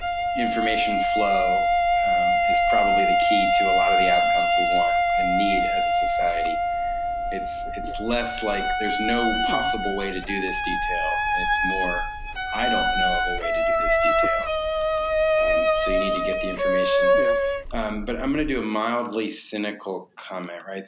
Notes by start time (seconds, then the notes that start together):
0.00 F5
8.15 F#5
10.26 G#5
12.34 F#5
13.42 E5
14.46 D#5
16.57 C#5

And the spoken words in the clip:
information flow um, is probably the key to a lot of the outcomes we want and need as a society it's it's less like there's no possible way to do this detail and it's more I don't know of a way to do this detail. Um, so you need to get the information. Yeah. Um, but I'm going to do a mildly cynical comment, right?